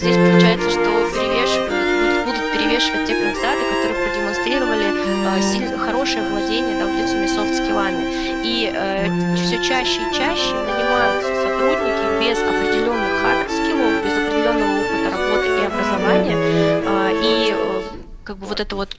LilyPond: <<
  \new Staff \with { instrumentName = "violin" } { \time 4/4 \tempo 4 = 107 c''4 ais'4 dis''4 f''4 | g''4. gis''8 ais''4 a''4~ | a''4 ais''4 g''2~ | g''1 |
a''2. g''4 | e''2 fis''4 g''4 | a''8 g''8 fis''8 d''8 a''4 fis''4 | e''8 d''8 cis''8 d''8 cis''2 | }
  \new Staff \with { instrumentName = "violin" } { \time 4/4 a'4 f'4 c''4 ais'4~ | ais'2 c''2 | d''2 c''2~ | c''1~ |
c''2 d''2 | c''4 a'2 b'4 | a'2. d''8 cis''8 | b'8 a'8 gis'4 a'2 | }
  \new Staff \with { instrumentName = "viola" } { \time 4/4 f'4 d'4 g'4 f'4 | dis'8 d'8 dis'8 f'8 g'4 f'4~ | f'2 e'2~ | e'1 |
f'2. g'4~ | g'2 fis'4 g'4 | e'4 d'4. e'8 fis'4 | b4 e'2. | }
  \new Staff \with { instrumentName = "cello" } { \time 4/4 f4 ais4 c'4 d'4 | dis'2 e'4 f'4 | d'4 g4 c'2~ | c'1 |
f4 f'8 e'8 d'8 c'8 b4 | c'4 cis'4 d'4 e'4 | cis'4 d'4. cis'8 b8 a8 | gis8 fis8 e4 a2 | }
>>